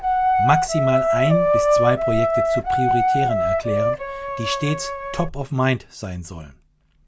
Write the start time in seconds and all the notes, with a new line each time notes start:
0.00 F#5
0.67 E5
1.29 D5
1.96 E5
2.63 F#5
3.28 E5
3.63 D5
3.98 C#5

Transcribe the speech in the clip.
Maximal ein bis zwei Projekte zu prioritären erklären, die stets top of mind sein sollen.